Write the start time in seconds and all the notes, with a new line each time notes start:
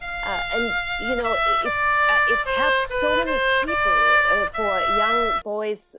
0.00 F5
1.23 E5
1.64 D5
2.45 C5
2.90 B4
3.25 C5
3.67 D5
4.53 E5